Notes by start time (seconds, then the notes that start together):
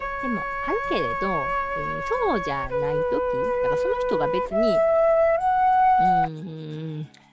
0.00 C#5
2.69 B4
4.50 E5
5.37 F#5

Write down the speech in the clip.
でも、あるけれど、えーそうじゃない時、だからその人が別に、うーん、